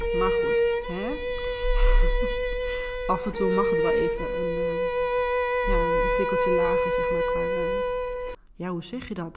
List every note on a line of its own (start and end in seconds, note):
0.00 0.82 A#4
0.82 3.32 B4
3.34 4.17 A#4
4.17 8.33 B4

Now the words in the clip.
Maar goed, hè? af en toe mag het wel even een, uh, ja, een tikkeltje lager, zeg maar, qua, uh, ja, hoe zeg je dat?